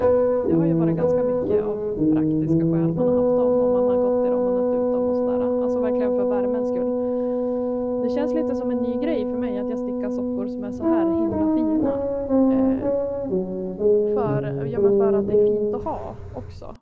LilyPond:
\new Staff \with { instrumentName = "tuba" } { \time 4/4 \tempo 4 = 122 b4 e4 b4 gis4 | dis4 e4 b2~ | b1~ | b1~ |
b1~ | b2 e'4 dis'4 | cis'4 c'4 cis'4 fis4 | gis4 cis4 g4 gis4 | }